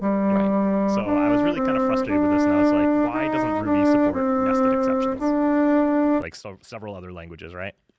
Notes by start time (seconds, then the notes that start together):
0.00 G3
1.04 D4
1.54 C4
2.08 D4
3.12 D#4
3.64 D4
4.12 C4
5.19 D4